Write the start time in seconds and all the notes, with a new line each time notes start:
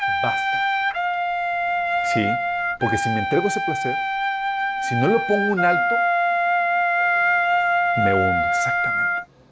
0.00 G5
0.94 F5
2.79 G5
5.56 F5